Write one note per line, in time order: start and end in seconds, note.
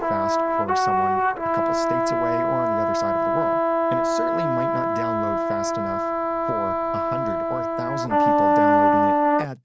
0.00 0.67 E4
0.68 1.35 F#4
1.35 8.10 E4
8.10 9.44 D4